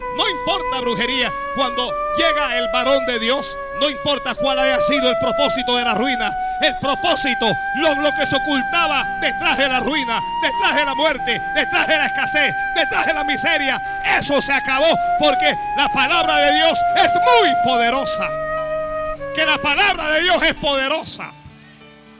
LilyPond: \new Staff \with { instrumentName = "flute" } { \time 4/4 \tempo 4 = 97 b'2 cis''4 d''4 | e''4 cis''2 d''4 | e''4 fis''2 g''4~ | g''1 |
ais''2 g''2~ | g''2. gis''4 | f''8 fis''8 gis''4 fis''4 f''4~ | f''4 dis''2 cis''4 | }